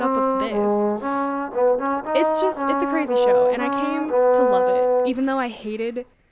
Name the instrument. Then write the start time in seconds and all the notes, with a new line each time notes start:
trombone
0.00 C4
0.49 G#3
1.00 C#4
1.54 B3
1.78 C#4
2.04 D#4
2.55 C#4
3.06 B3
3.56 C#4
4.09 B3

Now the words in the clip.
up with this? It's just it's a crazy show and i came to love it even though i hated